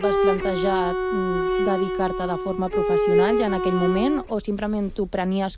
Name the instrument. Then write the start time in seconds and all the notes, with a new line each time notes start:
violin
0.00 G4
0.40 F#4
2.70 G#4
3.47 F#4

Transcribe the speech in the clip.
vas plantejar mm, dedicar-te de forma professional ja en aquell moment o simplement t'ho prenies